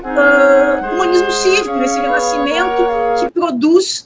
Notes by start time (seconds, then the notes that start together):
0.00 C4 D#4 G#4 F#5
0.80 G#3 G#4 C5
1.63 C#4 C#5 F5
2.06 B3
2.48 A#3 A#4 F#5
2.88 G#4 F5